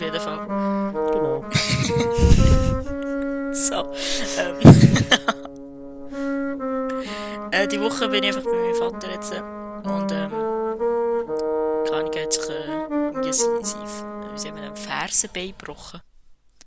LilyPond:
\new Staff \with { instrumentName = "bassoon" } { \time 4/4 \tempo 4 = 128 gis4 g4 dis4 gis4 | ais4 c'4 cis'2 | cis1~ | cis4 cis'4 c'4 gis4 |
cis'4 c'4 ais4 gis4~ | gis4 g4 a4 ais4 | dis2. dis'8 d'8 | c'8 ais8 gis2. | }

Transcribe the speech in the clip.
jeden Fall. genau. So. Ähm, äh, die Woche bin ich einfach bei meinem Vater jetzt äh, und ähm, keine Ahnung, hat sich äh, irgendwie sein, sein, wie sagen wir, ein Fersenbein gebrochen.